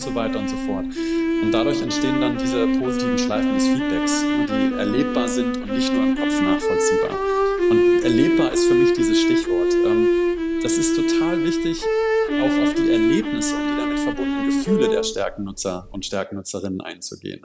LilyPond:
\new Staff \with { instrumentName = "viola" } { \time 4/4 \tempo 4 = 127 c'2 e'2 | d'4 c'4 b4 c'4 | d'4. c'8 b2 | c'4 d'4 a'4 g'4 |
f'4 e'4 f'4 e'4 | f'2 e'2~ | e'4 a'4 d'4 e'4 | d'2 cis'4 a4 | }